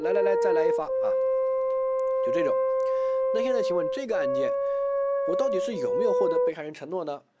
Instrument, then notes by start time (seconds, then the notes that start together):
horn
0.00 A#4
0.86 C5
4.09 C#5
5.72 B4